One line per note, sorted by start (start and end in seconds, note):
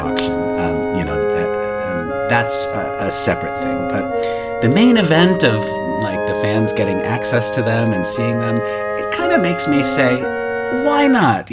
0.00 1.02 C4
0.00 1.06 D#4
0.00 1.02 G#4
0.00 2.08 F#5
1.02 2.04 G#3
1.02 4.10 G#4
1.02 2.06 C5
2.04 3.57 C#4
2.04 6.12 C#5
2.04 5.12 F5
3.58 4.09 C4
4.09 4.60 A#3
4.09 5.11 A#4
4.61 5.12 G#3
5.11 6.11 G3
5.11 8.14 D#4
5.11 6.10 A#5
6.10 9.17 G#3
6.10 6.63 C5
6.10 8.13 G#5
6.63 7.14 A#4
7.16 9.17 C5
8.14 10.18 G#4
8.14 9.17 D#5
9.17 9.70 C#4
9.17 11.19 C#5
9.17 10.18 F5
9.71 10.21 C4
10.19 11.19 A#3
10.19 11.19 A#4
10.19 11.19 F#5